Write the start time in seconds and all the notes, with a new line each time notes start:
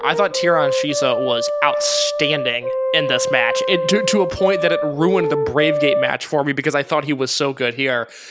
0.00 A#4
0.31 C5
0.88 D5
2.62 C5
4.36 D5
4.95 A4
5.56 D5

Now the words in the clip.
I thought Tyrion Shisa was outstanding in this match, it, to to a point that it ruined the Bravegate match for me because I thought he was so good here.